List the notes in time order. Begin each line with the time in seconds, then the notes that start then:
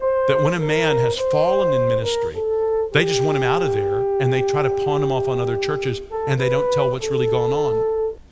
0.00 C5
0.59 A#4
1.17 C5
2.03 A#4
2.34 A4
2.91 G4
6.10 A4
6.38 B4
6.99 A4